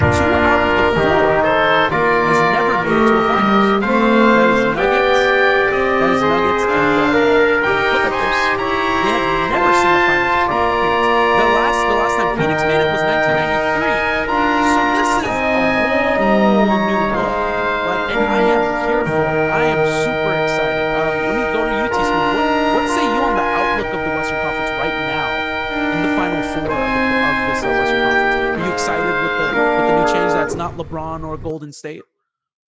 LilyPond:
<<
  \new Staff \with { instrumentName = "oboe" } { \time 4/4 \tempo 4 = 63 ais'4. c''8 d''4 dis''4 | f''4 g''4 dis''4 f''4 | g''8 gis''8 ais''4 a''4 ais''4~ | ais''4 g''4. gis''8 ais''4 |
gis''4 ais''4 f''2 | g''2. ais''4~ | ais''8 gis''8 g''2. | gis''4 g''4 f''2 | }
  \new Staff \with { instrumentName = "trumpet" } { \time 4/4 f'4 g'8 a'8 ais'2 | c''4 d''4. c''4 ais'8~ | ais'8 c''8 cis''8 c''4. d''4~ | d''4 ais'2. |
dis''4. cis''8 c''4 ais'4~ | ais'1~ | ais'1 | c''4 g'4 c''4 ais'8 gis'8 | }
  \new Staff \with { instrumentName = "trombone" } { \time 4/4 d'4 dis'4 f'4 g'4 | c'4 g'4. gis'4 ais'8 | g'2 f'2~ | f'4 dis'2 f'4 |
dis'2. d'4 | dis'2. f'8 dis'8 | f'4 dis'2.~ | dis'2. d'4 | }
  \new Staff \with { instrumentName = "double bass" } { \time 4/4 ais4 dis4 ais4 a8 g8 | a4 b4 c'4 d'4 | dis'4 e'4 f'4 ais4~ | ais4 dis4 dis'4 d'4 |
c'4 g4 gis4 ais4 | dis2 dis'4 d'4~ | d'4 dis'2 d'4 | c'4 ais4 gis4 ais4 | }
>>